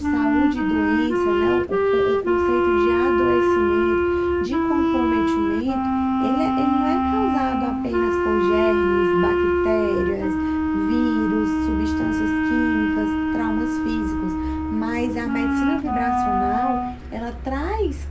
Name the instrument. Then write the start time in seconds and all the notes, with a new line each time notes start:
clarinet
0.00 D4
0.54 D#4
1.09 F4
1.68 G4
2.23 F4
4.49 E4
5.64 C4
7.90 F4
10.17 D#4
15.24 C#4
15.82 B3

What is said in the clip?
saúde e doença, né, o, o conceito de adoecimento, de comprometimento, ele, é, ele não é causado apenas por germes, bactérias, vírus, substâncias químicas, traumas físicos, mas a medicina vibracional ela traz